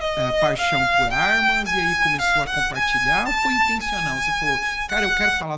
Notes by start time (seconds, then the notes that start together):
0.00 D#5
0.57 F5
1.10 G5
1.65 G#5
2.18 F5
2.46 F#5
2.74 G#5
3.25 A5
3.80 G#5
4.88 F#5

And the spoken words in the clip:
ah, paixão por armas e aí começou a compartilhar ou foi intencional? Você falou, cara, eu quero falar